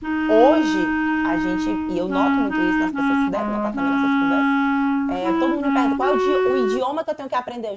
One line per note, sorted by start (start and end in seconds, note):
0.02 2.08 D#4
2.08 2.48 C#4
2.48 2.90 D#4
2.92 3.31 C#4
3.31 3.72 G#3
3.73 5.18 C#4
5.21 5.58 E4
5.58 5.98 C#4
5.98 6.81 F#4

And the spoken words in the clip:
hoje a gente, e eu noto muito isso nas pessoas, você deve notar também nessas conversas, é, todo mundo me pergunta qual é o, o, idioma que eu tenho que aprender.